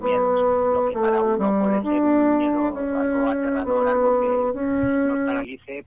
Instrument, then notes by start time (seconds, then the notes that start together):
bassoon
0.00 B3
0.93 A3
1.38 G3
1.82 D4
2.73 C#4
3.63 B3
4.53 C#4